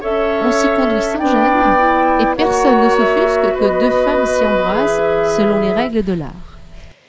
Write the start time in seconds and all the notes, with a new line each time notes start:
0.00 C#4 A4 C#5 E5
1.17 B3 D4 D5 G5
1.78 E4
2.36 A#3 F#4 C#5 F#5
2.98 E5
3.53 B3 B4 D#5
4.70 E3 G#4 E5